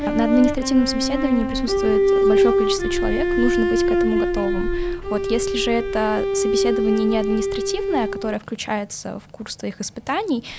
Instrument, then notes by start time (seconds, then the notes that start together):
viola
0.00 D4
0.59 C4
1.67 G4
2.78 F4
5.03 G4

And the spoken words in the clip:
На административном собеседовании присутствует большое количество человек, нужно быть к этому готовым. Вот. Если же это собеседование не административное, которое включается в курс твоих испытаний,